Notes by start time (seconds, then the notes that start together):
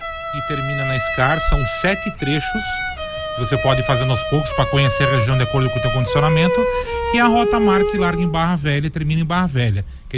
0.00 E5
2.18 F#5
2.96 D#5
4.49 C#5
5.28 D#5
6.06 B4
6.84 A#4
7.21 G#4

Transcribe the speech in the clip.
e termina na Scar. São sete trechos você pode fazendo aos poucos para conhecer a região de acordo com o teu condicionamento. E a rota Mar que larga em Barra Velha e termina em Barra Velha, que